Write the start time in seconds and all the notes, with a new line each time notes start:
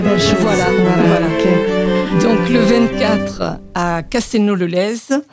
0.00 G#3 B3 G#4 E5
0.18 A3 C#4
0.41 B3 D4 F#4 F#5
0.62 F#4 A4
0.82 E3 E4 E5
0.95 G#4
1.03 D5
1.23 A3 A4 C5
1.43 G3
1.65 F#3 D4 D5
1.86 C5
2.08 G3 G4 B4
2.30 F3
2.47 E3 C4 C5
2.70 C3
2.91 G2 D5